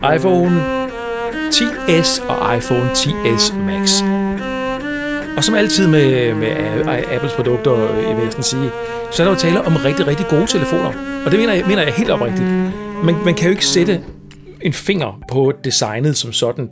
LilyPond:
\new Staff \with { instrumentName = "cello" } { \time 4/4 \tempo 4 = 137 c4 c'4 ais4 dis'8 d'8 | c'4 b4 c'4 gis4 | g2 c'4 d'4 | dis'2 dis2 |
ais4 a2 ais4~ | ais4 c'4 cis'4 ais4 | c'4 cis'4. c'8 ais8 gis8 | fis4 gis2 cis4 | }